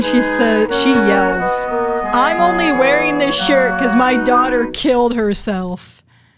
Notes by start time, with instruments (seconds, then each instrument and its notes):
0.00 bassoon G#3, clarinet D#4, oboe G#4, flute B4
0.66 bassoon A#3, clarinet C#4, oboe F#4, flute C#5
1.37 clarinet B3, bassoon B3, flute D#5
1.69 bassoon A#3
2.02 bassoon G#3, oboe G#4
2.36 bassoon F#3
2.70 bassoon E3, flute C#5
3.36 bassoon F#3, clarinet A#3, oboe F#4
4.04 bassoon B2, clarinet D#4, flute B4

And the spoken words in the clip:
she says, she yells, "I'm only wearing this shirt because my daughter killed herself."